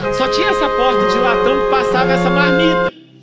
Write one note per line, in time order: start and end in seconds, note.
0.00 0.97 G#3
0.00 2.89 G#4
0.00 1.95 C5
0.00 1.95 D#5
0.97 1.94 F#3
1.94 2.89 F3
1.94 2.44 C#5
1.94 2.89 F5
2.44 2.89 C5